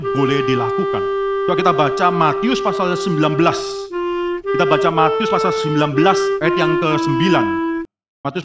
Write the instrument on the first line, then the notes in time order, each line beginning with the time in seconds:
clarinet
0.02 G4
3.90 F4
4.43 G4
4.92 A4
5.92 G4
6.40 F4
6.86 E4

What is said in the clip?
boleh dilakukan. Coba kita baca Matius pasal 19. Kita baca Matius pasal 19 ayat yang ke-9. Matius